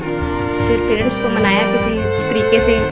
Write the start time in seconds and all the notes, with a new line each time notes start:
0.00 A#2 D4 F4 A#4
0.98 G3 A#4 D5 G5
1.92 A3 A4 C5 F#5